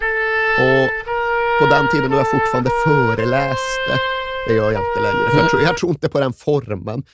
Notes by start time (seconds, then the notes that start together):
0.00 A4
1.06 A#4
2.09 A4
2.64 A#4
3.17 C5
4.74 A#4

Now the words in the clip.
Och på den tiden då jag fortfarande föreläste, det gör jag inte längre, för jag tror, jag tror inte på den formen.